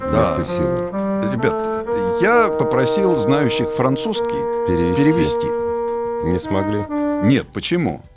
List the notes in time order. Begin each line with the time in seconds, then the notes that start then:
0.00 C4
0.46 F3
0.91 G3
1.37 A3
1.85 A#3
2.29 D#3
4.13 A#3
6.42 D#4
6.88 D4